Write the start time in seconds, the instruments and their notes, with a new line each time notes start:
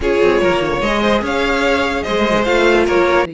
0.00 cello C#4, viola F4, violin G#4 C#5
0.21 cello C4
0.41 cello A#3, violin A#4
0.64 violin C#5
0.81 cello G#3, viola G#4, violin D#5
1.01 violin C5
1.21 cello C#4, violin C#5 F5
2.03 cello G#3, violin C5 D#5
2.44 cello A3, viola F4, violin F5
2.84 cello A#3, violin A#4 C#5